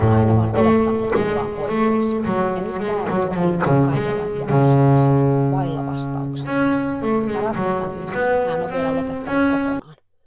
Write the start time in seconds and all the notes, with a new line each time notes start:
0.00 A2
0.56 A3
1.14 G#3
1.68 A3
2.25 F#3
2.79 G#3
3.10 F#3
3.34 F3
3.65 C#3
3.94 G#3
4.49 C#3
6.45 C#4
7.01 A3
7.27 G#3
7.55 F#3
8.14 B3
8.69 C4
9.26 C#4